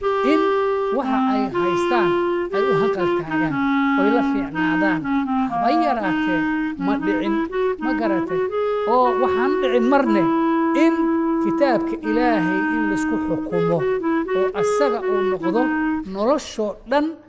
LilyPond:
\new Staff \with { instrumentName = "clarinet" } { \time 4/4 \tempo 4 = 120 g'2 c'4 f'4~ | f'4 g'4 f'8 dis'8 cis'4~ | cis'4 dis'4 cis'8 c'8 ais4 | dis'4. cis'8 dis'8 e'8 fis'8 dis'8 |
e'8 fis'8 gis'4 fis'2 | e'1 | dis'2. gis'8 fis'8 | e'8 fis'8 gis'4 fis'8. e'16 dis'4 | }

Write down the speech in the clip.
in waxa ay haystaan ay u hanqal taagaan oy la fiicnaadaan. Haba yaraatee ma dhicin ma garatay. Oo waxaan dhicin marne in kitaabka ilaahay in la isku xukumo oo asaga uu noqdo noloshoo dhan